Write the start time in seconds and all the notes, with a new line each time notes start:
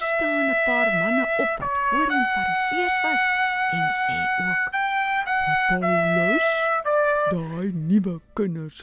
0.00 E5
1.61 C#5
2.09 F#5
4.72 G5
5.26 F#5
5.81 E5
6.84 D5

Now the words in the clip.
staan 'n paar manne op wat voorheen fariseërs was en sê ook: "Paulus, daai nuwe kinders